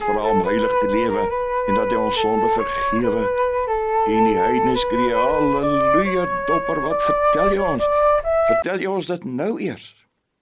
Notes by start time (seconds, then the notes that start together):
0.00 G#4
0.23 A4
0.44 B4
1.08 A#4
1.29 B4
2.16 A4
2.58 C#5
3.02 B4
3.67 A4
4.74 B4
5.61 D5
6.04 C#5
6.90 D5
7.56 C#5
7.78 D5
8.23 E5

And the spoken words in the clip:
vra om heilig te lewe en dat hy ons sonde vergewe En die heidene skree haleluja dopper wat vertel jy ons? Vertel jy ons dit nou eers?